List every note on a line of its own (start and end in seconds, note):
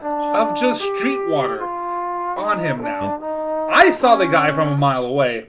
0.00 0.79 D4
0.79 1.59 G4
1.59 2.38 F4
2.38 2.78 D#4
2.81 3.20 D4
3.20 4.00 D#4
4.02 4.82 C#4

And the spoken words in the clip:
of just street water on him now. I saw the guy from a mile away.